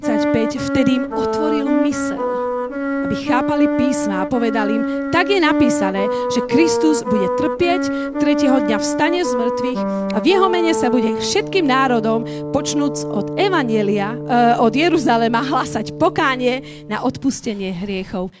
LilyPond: \new Staff \with { instrumentName = "bassoon" } { \time 4/4 \tempo 4 = 111 d'4 cis'4 a4 d'8 cis'8 | b4 cis'4 d'2 | cis'2 d'4 b4 | ais4 b4 cis'4 d'4~ |
d'4 b4 g4 a4~ | a4 d2.~ | d1~ | d1 | }